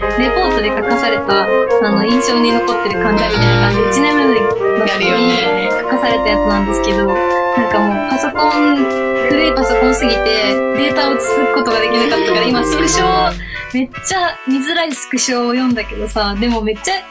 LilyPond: <<
  \new Staff \with { instrumentName = "trumpet" } { \time 4/4 \tempo 4 = 144 dis''2 f''4 dis''4 | cis''2 c''8 ais'8 c''4 | ais'4 d''2 dis''4 | f''2 ais''2~ |
ais''4 a''2 g''4 | f''4 e''2 f''4 | g''4 e''2 f''4 | d''4 dis''4 c''2 | }
  \new Staff \with { instrumentName = "horn" } { \time 4/4 c''8 ais'8 gis'4. cis''8 ais'8 c''8~ | c''8 ais'16 a'16 ais'4. a'16 g'16 a'4 | f'4 ais'2. | a'4 ais'8 c''8 d''2 |
c''2. e''4 | a'8 b'8 c''2. | d''4 c''2. | ais'2. a'4 | }
  \new Staff \with { instrumentName = "trombone" } { \time 4/4 gis'4 dis'8 c'8 cis'4. c'8 | ais8 f8 f'2~ f'8 dis'8 | d'4 f'2 g'4 | c'4 d'8 dis'8 f'2 |
g'4 f'2 e'4 | f'4 g'2 a'4 | g'2. f'4~ | f'4 dis'8 f'8 g'4 f'8 dis'8 | }
  \new Staff \with { instrumentName = "tuba" } { \time 4/4 gis8 ais8 c'8 gis8 cis'8 ais8 g8 a8 | ais8 c'8 cis'8 dis'8 f'4 f4 | ais,4 ais4 a4 g4 | f4 ais4. c'8 d'4 |
e'4 f'4. e'8 d'8 cis'8 | d'4 c'4 b4 a4 | b4 c'4. ais8 a4 | ais8 a8 g8 f8 dis4 f4 | }
>>